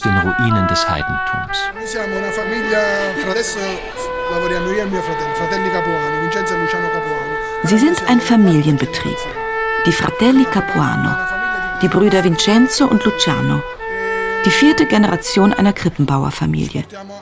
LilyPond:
\new Staff \with { instrumentName = "oboe" } { \time 4/4 \tempo 4 = 122 g'8 fis'8 e'4 fis'4 g'8 a'8~ | a'1 | b'2 a'2~ | a'1~ |
a'2 b'4 a'4~ | a'8 b'8 a'8 g'8 fis'2~ | fis'8 g'8 a'4 b'2 | a'2. b'4 | }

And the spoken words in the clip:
den Ruinen des Heidentums. E e. Sie sind ein Familienbetrieb. Die Fratelli Capuano, die Brüder Vincenzo und Luciano. Die vierte Generation einer Krippenbauerfamilie.